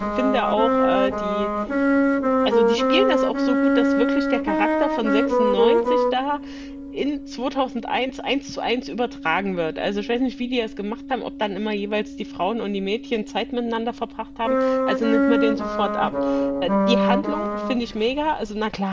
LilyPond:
\new Staff \with { instrumentName = "bassoon" } { \time 4/4 \tempo 4 = 108 gis4 c'4 gis4 cis'4 | c'8 ais8 c'4 cis'2 | dis'4 cis'8 b8 ais8 b8 cis'4~ | cis'1~ |
cis'1~ | cis'1~ | cis'2 c'4 cis'4 | gis4 cis4 g4 gis4 | }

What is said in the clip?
finde auch äh, die, also die spielen das auch so gut, dass wirklich der Charakter von 96 da in 2001 eins zu eins übertragen wird. Also ich weiß nicht, wie die das gemacht haben, ob dann immer jeweils die Frauen und die Mädchen Zeit miteinander verbracht haben. Also nimmt man den sofort ab. Äh, Die Handlung finde ich mega. Also na klar